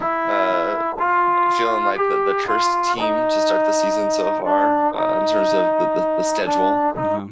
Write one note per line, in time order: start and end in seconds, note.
0.00 0.96 E4
0.99 1.95 F4
1.95 2.45 G4
2.47 2.97 F4
3.00 4.44 D#4
4.44 4.94 D4
4.97 6.45 D#4
6.45 6.94 D4
6.95 7.20 D#4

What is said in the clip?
uh, feeling like the, the cursed team to start the season so far uh, in terms of the, the, the schedule. Uh-huh.